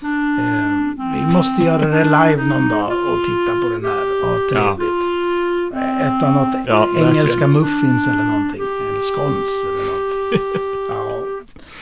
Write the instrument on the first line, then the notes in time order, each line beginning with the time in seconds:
clarinet
0.02 D4
0.96 C4
1.89 D4
2.35 D#4
2.87 F4
3.81 G4
4.77 F4
5.71 C4
6.67 F4
7.59 D4
8.56 G4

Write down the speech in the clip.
Eh, vi måste göra det live någon dag och titta på den här ha trevligt. Ja. Äta något ja, engelska muffins eller någonting. Eller skons eller något. Ja,